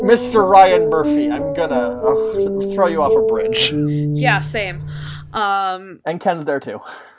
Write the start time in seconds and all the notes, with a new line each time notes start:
0.00 B3
0.36 C#4
0.69 A3
1.01 D4
1.36 C#4
1.69 B3
2.01 A3
2.33 G3
3.05 A3
3.69 D3